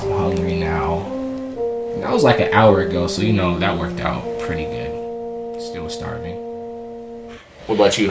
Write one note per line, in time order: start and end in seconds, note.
0.00 1.04 G3
1.04 1.56 C4
1.56 2.08 A#3
2.10 2.63 A3
2.66 3.16 G3
3.16 4.21 F3
4.21 7.37 A#3